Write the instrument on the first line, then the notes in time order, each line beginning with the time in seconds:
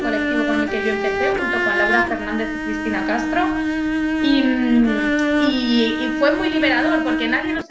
cello
0.00 D4
0.67 G4
1.38 F4
2.08 D#4
4.85 D4
5.51 D#4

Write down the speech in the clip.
colectivo con el que yo empecé, junto con Laura Fernández y Cristina Castro. Y, y, y, fue muy liberador porque nadie nos